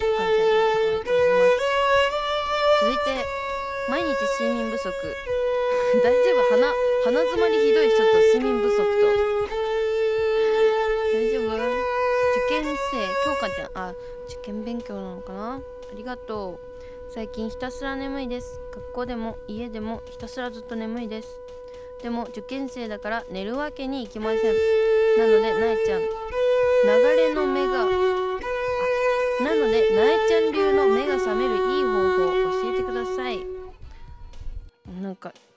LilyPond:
\new Staff \with { instrumentName = "violin" } { \time 4/4 \tempo 4 = 57 a'4 b'8 cis''8 d''4 cis''4~ | cis''4 b'2 a'4 | gis'4 a'2 b'4 | cis''4 b'2.~ |
b'1~ | b'2. a'4~ | a'4 b'4 fis'4 b'4 | a'4 g'8 fis'2~ fis'8 | }